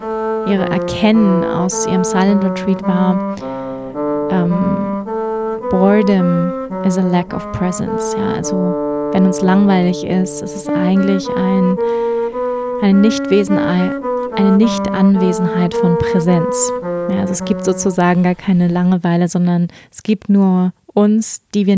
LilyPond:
\new Staff \with { instrumentName = "bassoon" } { \time 4/4 \tempo 4 = 107 a4 f4 e4 a4 | fis4 g4 c4 d4 | g4 a4 b4 c'4 | fis4 gis4 a4 d4~ |
d2. d'8 cis'8 | b4 ais4 b4 cis'4 | d'8 cis'8 b8 a8 g4 a4 | ais4 b4 f4 fis4 | }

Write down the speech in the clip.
ihre Erkennen aus ihrem Silent Retreat war, ähm, Boredom is a lack of presence. Ja, also wenn uns langweilig ist, ist es eigentlich ein, eine Nichtwesen, eine Nichtanwesenheit von Präsenz. Ja, also es gibt sozusagen gar keine Langeweile, sondern es gibt nur uns, die wir